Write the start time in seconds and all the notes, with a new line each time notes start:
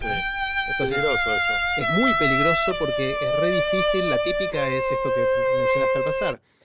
0.01 G5
0.90 F5
1.80 E5
2.70 D5
4.54 C5